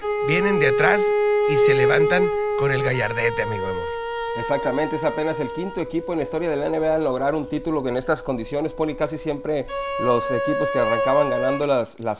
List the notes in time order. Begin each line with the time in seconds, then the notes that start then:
0.00 G#4
2.92 A#4
5.82 B4
9.68 C#5